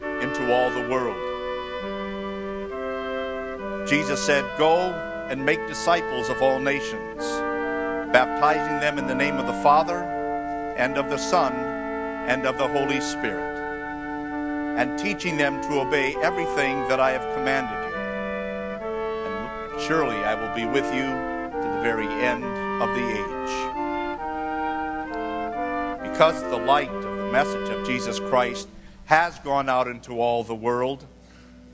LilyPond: <<
  \new Staff \with { instrumentName = "flute" } { \time 4/4 \tempo 4 = 67 d''2. e''4 | d''4 e''4 cis''2 | d''8 e''8 f''4 e''8 f''16 g''16 f''4 | e''2 fis''2~ |
fis''4 a''4 g''4 fis''4 | e''2 f''2 | g''8 a''8 ais''4 a''4 g''4 | f''4 dis''4 d''2 | }
  \new Staff \with { instrumentName = "oboe" } { \time 4/4 a'4 b'2 c''4 | b'2 a'2 | g'4 a'4 ais'4 a'4~ | a'1~ |
a'2 b'8 cis''8 d''4~ | d''4 cis''4 d''4 a'4 | ais'8 c''8 d''4 dis''8 f''8 ais'4 | c''8 d''8 g'8 a'8 b'2 | }
  \new Staff \with { instrumentName = "clarinet" } { \time 4/4 fis'2 g'2~ | g'4 e'2. | d'1 | cis'2 d'2~ |
d'4 e'8 fis'8 g'4 a'4 | b'4 a'2 f'8 e'8 | d'4 g'4. f'8 dis'4~ | dis'8 d'8 dis'8 f'8 g'2 | }
  \new Staff \with { instrumentName = "bassoon" } { \time 4/4 d'4 b4 g4 c'4 | g4 gis4 a2 | ais4 a4 g4 d4 | a2 d2 |
d'4 cis'4 b4 a4 | g4 a4 d4 d'8 c'8 | ais8 a8 g4 c'8 d'8 dis'4 | a8 b8 c'4 g2 | }
>>